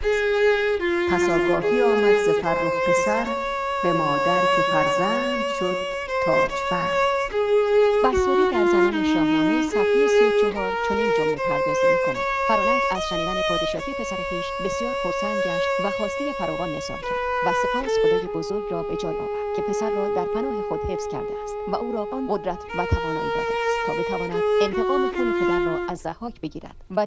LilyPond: \new Staff \with { instrumentName = "violin" } { \time 4/4 \tempo 4 = 74 gis'4 f'4 gis'4 c''4 | cis''2.~ cis''8 c''8 | cis''4 gis'4 fis'8 f'8 dis'4 | gis'4 ais'4 c''4 cis''4 |
dis''4 cis''2.~ | cis''4 b'4 a'8 gis'4.~ | gis'1 | ais'2 gis'8 fis'8 f'4 | }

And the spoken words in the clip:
است. پس آگاهی آمد ز فرخ پسر به مادر که فرزند شد تاجور. بسوری در زنان شاهنامه صفحه 34 چنین جمله پردازی می کند فرانک از شنیدن پادشاهی پسر خیش بسیار خرسند گشت و خواسته فراوان نثار کرد و سپاس خدای بزرگ را به جای آورد که پسر را در پناه خود حفظ کرده است و او را آن قدرت و توانایی داده است تا بتواند انتقام خون پدر را از زحاک بگیرد و